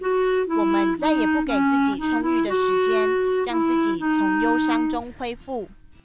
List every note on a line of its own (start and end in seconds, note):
0.00 0.46 F#4
0.46 0.96 E4
0.98 1.45 D#4
1.45 1.95 C#4
1.98 2.22 D#4
2.22 2.47 E4
2.47 3.47 F#4
3.49 3.98 E4
3.98 4.98 D#4